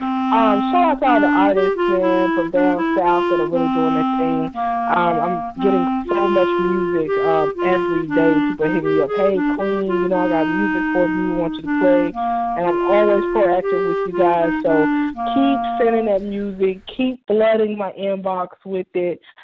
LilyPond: \new Staff \with { instrumentName = "clarinet" } { \time 4/4 \tempo 4 = 119 c'2 d'4 g'8 f'8 | e'4 d'8 e'8 f'4 c'4~ | c'4 ais2 c'4 | f'2 g'4 f'4 |
d'4 dis'8 g'8 gis'8 d'8 g'8 f'8 | dis'2. d'4 | ais4 f'2 g'4 | f'8 dis'8 d'4 ais2 | }